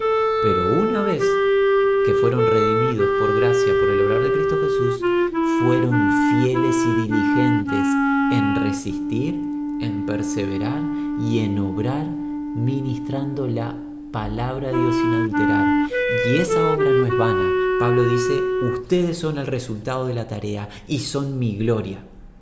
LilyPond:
\new Staff \with { instrumentName = "clarinet" } { \time 4/4 \tempo 4 = 102 a'2 g'2 | a'4 g'2.~ | g'8 f'8 e'4 d'4 e'4 | d'4 cis'2 d'4~ |
d'1~ | d'1~ | d'4 e'4 d'4 b'4 | a'8 g'8 fis'2. | }